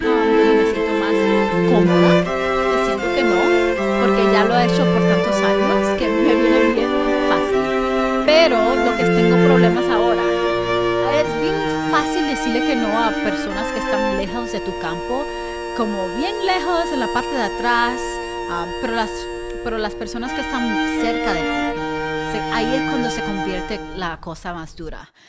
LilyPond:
<<
  \new Staff \with { instrumentName = "violin" } { \time 4/4 \tempo 4 = 80 a'4 c''4. d''8 e''4 | f''4 e''4 d''2 | c''4 d''4 e''4 f''4~ | f''4 d''2 g''4~ |
g''2 a''4 ais''4~ | ais''1~ | ais''2. g''4 | f''4 g''2. | }
  \new Staff \with { instrumentName = "violin" } { \time 4/4 e'4 a'4. b'8 c''4~ | c''2. b'4 | a'4 g'2 f'4 | a'4 ais'2.~ |
ais'2 c''4 d''4~ | d''1~ | d''2. ais'4~ | ais'1 | }
  \new Staff \with { instrumentName = "viola" } { \time 4/4 c'4 e'4 f'4 g'4 | f'4 g'4 a'4 g'4 | e'4 d'4 c'2 | f'2. dis'4~ |
dis'2. f'4~ | f'1~ | f'2. dis'4~ | dis'8 d'8 dis'2. | }
  \new Staff \with { instrumentName = "cello" } { \time 4/4 a4. g8 f4 c'4 | a4 g4 f4 g4 | a4 b4 c'4 a4 | f4 ais4 ais,4 dis4 |
dis'4 d'4 c'4 ais4~ | ais1~ | ais2. dis'4 | ais4 dis2. | }
>>